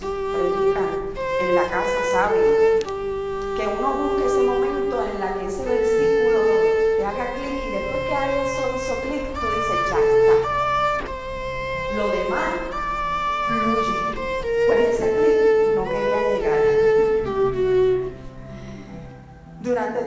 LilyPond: \new Staff \with { instrumentName = "viola" } { \time 4/4 \tempo 4 = 106 g'2 c''4 b'4 | a'4 g'2.~ | g'2 a'2~ | a'8 c''2.~ c''8~ |
c''8 d''4 a'4 d''4 c''8~ | c''2~ c''8 d''4.~ | d''4 c''8 ais'4 a'4. | b'4 a'4. g'8 fis'4 | }